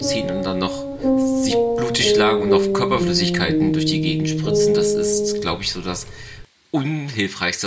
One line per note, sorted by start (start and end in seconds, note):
0.00 0.98 C#4
1.02 1.50 C4
1.50 1.99 A#3
2.02 2.45 G#3
2.45 2.94 G3
2.99 3.44 F3
3.44 4.42 D#3
4.45 5.44 G#3